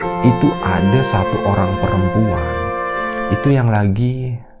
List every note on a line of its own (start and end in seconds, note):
0.00 0.58 F3
0.00 3.51 F4
0.00 0.56 A4
0.00 2.35 C5
0.58 1.16 G3
0.58 1.19 A#4
1.17 1.76 A3
1.17 3.51 C5
1.76 2.35 F3
2.35 2.96 A#3
2.35 3.51 D5
2.96 3.51 A3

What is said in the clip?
itu ada satu orang perempuan itu yang lagi